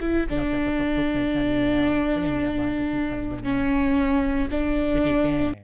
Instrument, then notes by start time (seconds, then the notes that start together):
viola
0.00 E4
0.29 D4
3.43 C#4
4.50 D4